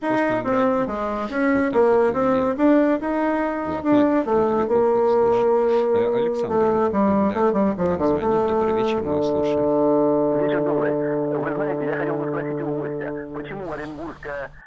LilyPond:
\new Staff \with { instrumentName = "bassoon" } { \time 4/4 \tempo 4 = 141 dis'4 c'4 gis4 cis'4 | ais4 c'4 d'4 dis'4~ | dis'4 d'4 a4 ais4~ | ais2.~ ais16 a8.~ |
a16 g4 a8 g8 f8 d8 a8.~ | a4~ a16 d2~ d8.~ | d1~ | d1 | }